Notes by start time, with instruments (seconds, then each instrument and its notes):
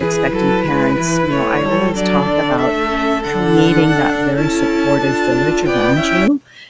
0.00 cello E3, viola E4, violin G#4 B4
0.32 cello F#3, violin A4
0.64 cello G#3, violin B4
0.98 cello E3
1.28 cello A3, violin C#5
1.63 cello G3, violin A4
1.94 cello F#3, viola D4, violin D5
2.27 cello D3
2.58 cello A3, violin E5
2.89 viola C#4
3.23 cello D3, viola D4, violin F#5
3.88 cello D4
4.36 cello C#4, viola E4, violin A5
4.98 cello D4, viola F4
5.65 cello B3, violin D5 G5
5.96 cello C#4, viola E4, violin E5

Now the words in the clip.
expecting parents you know i always talk about creating that very supportive village around you.